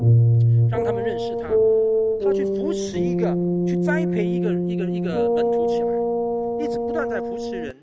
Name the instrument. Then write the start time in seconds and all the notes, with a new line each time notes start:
tuba
0.00 A#2
0.74 A#3
1.48 A3
2.20 G3
2.94 F3
5.12 A#3